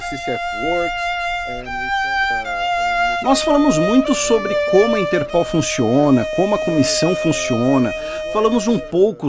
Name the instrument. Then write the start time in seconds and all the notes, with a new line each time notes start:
violin
0.00 F5
1.65 G5
2.44 F5
3.24 D#5
4.04 D5
5.29 D#5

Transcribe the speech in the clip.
CCF works. Nós falamos muito sobre como a Interpol funciona, como a comissão funciona, falamos um pouco